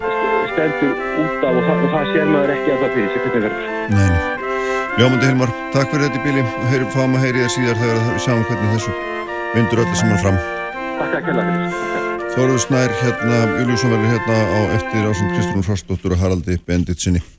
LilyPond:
<<
  \new Staff \with { instrumentName = "trumpet" } { \time 4/4 \tempo 4 = 123 f''2 e''4 d''4~ | d''4 e''2 f''8 a''8 | g''4 e''4 f''4 g''4~ | g''2. a''4~ |
a''4 ais''4 c'''4 ais''4 | a''4 g''2 f''4~ | f''4 d''4 g''4 f''4 | g''4 a''4 g''4 a''4 | }
  \new Staff \with { instrumentName = "trumpet" } { \time 4/4 c''4 d''4. c''4. | b'4 c''2. | d''4 c''4. b'8 c''4~ | c''1 |
d''2 dis''4 d''4 | c''8 f''8 d''4 c''8 ais'8 a'4 | c''4 ais'8 c''8 d''2 | c''1 | }
  \new Staff \with { instrumentName = "horn" } { \time 4/4 a'4 g'2 a'4 | g'2. f'8 e'8 | d'4 g'4 f'4 e'4~ | e'2. f'4~ |
f'1~ | f'2 e'4 f'4~ | f'2 ais'4 a'4 | g'4 f'4. e'8 f'4 | }
  \new Staff \with { instrumentName = "cello" } { \time 4/4 a4 b4 c'4 f4 | g4 c'4 b4 a4 | b4 c'4 d'4 c'4~ | c'2. f'8 e'8 |
d'8 c'8 ais8 c'8 ais8 a8 ais4 | f4 ais4 c'4 f4 | a4 ais4. c'8 d'4 | e'4 f'4 c'4 f4 | }
>>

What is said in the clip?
stendur út af og það, og það sér maður ekki ennþá fyrir sig hvernig verður. Neini. Ljómandi Hilmar, takk fyrir þetta í bíli og heyri, fáum að heyri þér síðar þegar við sjáum hvernig þessu vindur öllu saman fram. Takk að kella fyrir þessu. Þóruður Snær, hérna, Júliusson verður hérna á eftir ásand Kristrún Frostóttur og Haraldi Benditsinni.